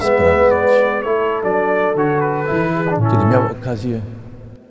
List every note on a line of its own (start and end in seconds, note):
0.00 1.05 G#3
0.00 1.04 B3
0.00 1.02 B4
0.00 0.50 E5
0.50 1.02 D5
1.02 1.43 A3
1.02 1.43 E4
1.02 2.72 A4
1.02 1.41 C#5
1.43 1.94 F#3
1.43 1.95 D4
1.43 1.96 D5
1.94 2.47 D3
1.94 2.45 F#4
1.94 2.20 C#5
2.20 2.98 B4
2.45 2.97 E3
2.45 2.85 E4
2.74 3.00 G#4
2.90 2.99 D4
2.97 3.49 A2
2.97 3.52 C#4
2.97 3.52 E4
3.04 3.56 A4